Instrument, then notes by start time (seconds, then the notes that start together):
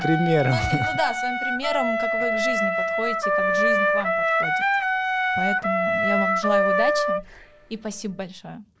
trumpet
0.00 F#5
1.62 E5
3.22 D5
4.03 E5
4.43 F#5
4.61 G5
4.81 F#5
5.63 E5
6.43 D5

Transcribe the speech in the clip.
примером. Ну, ну да, своим примером, как вы к жизни подходите, как жизнь к вам подходит. Поэтому я вам желаю удачи и спасибо большое.